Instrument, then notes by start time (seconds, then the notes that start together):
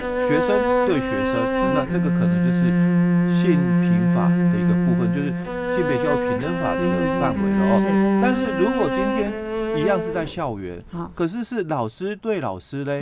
cello
0.00 B3
0.91 C4
1.88 F3
5.45 B3
6.42 C4
7.35 G3
8.30 C4
9.26 A3